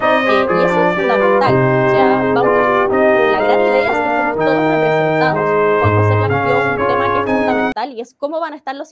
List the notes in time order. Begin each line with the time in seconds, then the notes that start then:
0.00 C4 D#4 D5 D#5
0.23 G4 C5
0.48 F3 G#4 D5
0.70 D4
0.96 G3 G4 B4
1.20 F4
1.42 C3 D#4 G4 C5
1.95 C4
2.18 G#4
2.41 B3 F4 D5
2.64 G4
2.89 C4 D#4 D#5
3.14 A#3
3.37 G#3 C5 F5
3.87 A#3 D4 A#4
4.35 D#3 D#4 G5
5.31 G#3 G#4 C5
5.82 G#2
6.26 C#3 C#4 F5
6.77 C#4 F4 C#5
7.25 C4 D#4 G#5
7.50 F#5